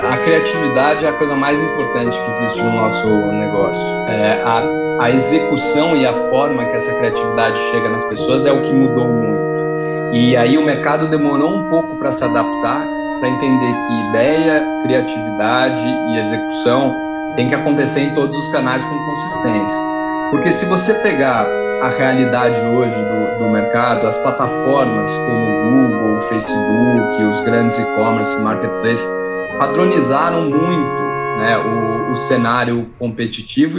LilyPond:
<<
  \new Staff \with { instrumentName = "trumpet" } { \time 4/4 \tempo 4 = 59 dis''4 d''4 dis''8 f''8 fis''4~ | fis''4 f''4 dis''4 d''4 | dis''1 | ais''4. gis''8 g''2~ |
g''2 ais''2 | gis''4 fis''4 f''2 | dis''2 gis''8 fis''8 f''4 | dis''2 cis''2 | }
  \new Staff \with { instrumentName = "horn" } { \time 4/4 b'4 ais'2~ ais'8 gis'8 | ais'4 b'8 ais'4 gis'4. | fis'2. ais'4~ | ais'1~ |
ais'2. dis''4~ | dis''2. d''4 | ais'2 gis'2 | ais'4 gis'2. | }
  \new Staff \with { instrumentName = "trombone" } { \time 4/4 gis'8 fis'8 f'4 fis'8 d'8 dis'4~ | dis'4. d'8 dis'4 f'4 | ais2. dis'4 | f'8 dis'8 f'4 dis'2~ |
dis'2~ dis'8 f'8 fis'4 | gis'8 ais'8 b'4 ais'8 b'8 ais'8 gis'8 | fis'4. f'8 dis'4 cis'4~ | cis'4 c'4 f'2 | }
  \new Staff \with { instrumentName = "tuba" } { \time 4/4 gis4 ais8 gis8 fis8 f8 dis8 f8 | fis8 dis8 gis8 ais8 b4 ais4 | dis2. dis'4 | d'2 dis'2~ |
dis'4 dis2 dis'4 | b8 ais8 gis4 ais2 | dis4 dis'8 cis'8 c'4 cis'4 | fis4 gis4 cis2 | }
>>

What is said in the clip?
a criatividade é a coisa mais importante que existe no nosso negócio. É, a, a execução e a forma que essa criatividade chega nas pessoas é o que mudou muito. E aí o mercado demorou um pouco para se adaptar, para entender que ideia, criatividade e execução tem que acontecer em todos os canais com consistência. Porque se você pegar a realidade hoje do, do mercado, as plataformas como Google, Facebook, os grandes e-commerce, marketplace, padronizaram muito né, o, o cenário competitivo